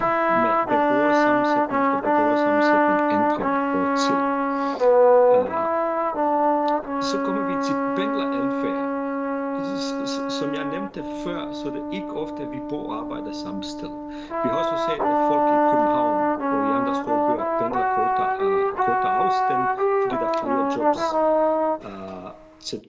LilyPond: \new Staff \with { instrumentName = "trombone" } { \time 4/4 \tempo 4 = 88 e'4 d'4. cis'8 d'4~ | d'4 cis'2 b4 | e'4 d'4 cis'2~ | cis'1 |
d'1~ | d'4 e'4 d'2 | cis'4 d'8 e'8 fis'4 g'8 fis'8~ | fis'4 g'8 e'8 cis'8 d'16 e'16 dis'4 | }